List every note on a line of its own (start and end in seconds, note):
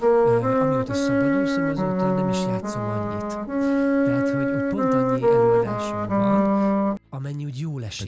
0.00 0.41 A#3
0.41 0.85 C4
0.88 1.75 C#4
1.76 2.62 F#3
2.62 3.46 G#3
3.46 4.76 C#4
4.76 5.19 C4
5.21 5.64 A#3
5.64 6.08 G#3
6.08 6.95 G3